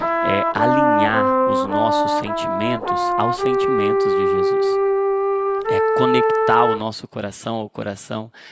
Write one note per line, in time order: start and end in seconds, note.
0.00 0.55 E4
0.58 1.11 D4
1.11 1.68 C4
1.70 2.24 D4
2.24 2.81 E4
2.85 3.38 F4
3.38 5.64 G4
5.64 6.77 A4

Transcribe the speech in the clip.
é alinhar os nossos sentimentos aos sentimentos de Jesus é conectar o nosso coração ao coração